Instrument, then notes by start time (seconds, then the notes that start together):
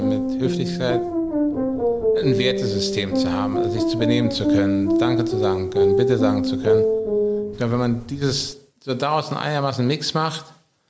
tuba
0.00 C4
0.42 F3
0.88 F4
1.09 E4
1.30 D4
1.55 C4
1.78 A#3
2.01 A3
2.21 G3
3.10 C4
3.53 F4
3.76 E4
3.99 D4
4.21 C#4
4.42 D4
4.85 E4
5.30 F#4
5.74 G4
6.18 C4
6.64 A3
7.05 G#3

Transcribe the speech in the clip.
Mit Höflichkeit ein Wertesystem zu haben, also sich zu benehmen zu können, Danke zu sagen können, Bitte sagen zu können. Ich glaube, wenn man dieses so daraus einen einigermaßen Mix macht,